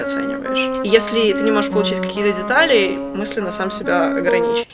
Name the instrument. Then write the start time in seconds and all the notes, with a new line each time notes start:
bassoon
0.00 C#4
0.44 C4
0.87 G#3
1.27 C#4
1.71 F#3
2.14 G#3
2.53 C#3
3.38 G#3
3.82 C#4
4.25 A#3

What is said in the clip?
оцениваешь. И если ты не можешь получить какие-то детали, мысленно сам себя ограничь.